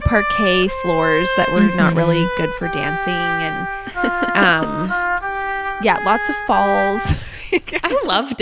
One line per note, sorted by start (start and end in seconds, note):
0.00 0.65 D5
0.66 1.95 C5
1.95 2.60 B4
2.60 3.91 G4
3.94 4.54 F4
4.54 4.87 D#4
4.88 5.20 F4
5.20 5.85 G4
5.85 6.50 G#4
6.50 7.16 G4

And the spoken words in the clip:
parquet floors that were not Mhm. really good for dancing, and um, yeah, lots of falls. I loved